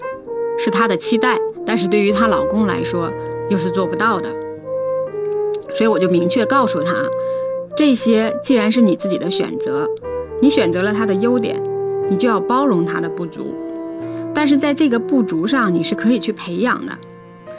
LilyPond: \new Staff \with { instrumentName = "horn" } { \time 4/4 \tempo 4 = 117 c''8 ais'4. a'4 f'4 | c''4 ais'2.~ | ais'4 c''4 gis'4 cis''4 | c''2. d''8 c''8 |
d''8 b'8 c''8 d''8 g'8 a'4 b'8 | a'4 g'2.~ | g'2 e'2~ | e'4 fis'4 e'2 | }